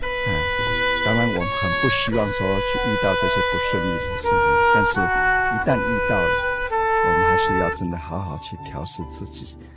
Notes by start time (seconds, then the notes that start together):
0.02 B4
1.39 C#5
2.11 B4
4.24 A#4
4.94 F#4
5.68 B4
6.70 A4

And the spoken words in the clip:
哎，当然我们很不希望说去遇到这些不顺利的事情，但是，一旦遇到了，我们还是要真的好好去调试自己。